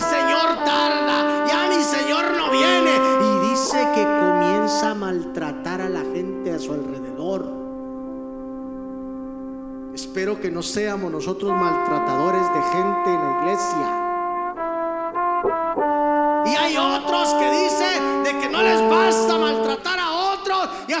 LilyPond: \new Staff \with { instrumentName = "trombone" } { \time 4/4 \tempo 4 = 97 e'4 d'2. | c'2 d'2 | c'1~ | c'1~ |
c'2~ c'8 f'4.~ | f'2.~ f'8 e'8~ | e'8 f'8 e'8 d'4. cis'8 d'8~ | d'4 cis'4 a2 | }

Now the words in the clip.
Señor tarda, ya mi Señor no viene. Y dice que comienza a maltratar a la gente a su alrededor. Espero que no seamos nosotros maltratadores de gente en la iglesia. Y hay otros que dicen de que no les basta maltratar a otros, ya